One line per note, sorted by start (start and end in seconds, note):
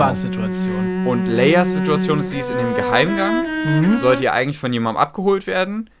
0.00 2.31 F#3
2.33 3.06 B3
3.06 3.45 E4
3.45 3.83 D#4
3.86 4.22 C#4